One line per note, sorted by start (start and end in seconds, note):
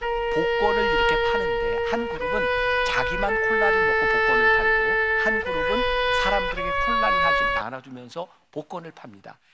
0.01 2.19 A#4
2.19 3.27 B4
3.27 5.44 A4
5.44 6.54 B4
6.56 7.62 C#5